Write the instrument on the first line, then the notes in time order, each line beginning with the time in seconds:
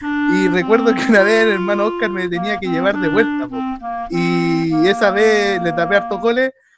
clarinet
0.01 D4
0.58 C4
1.15 F4
2.32 A#3
2.62 C4
2.91 D4
3.48 C4
3.80 A#3
4.10 C4
4.69 A#3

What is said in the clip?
Y recuerdo que una vez el hermano Oscar me tenía que llevar de vuelta, po. Y esa vez le tapé hartos goles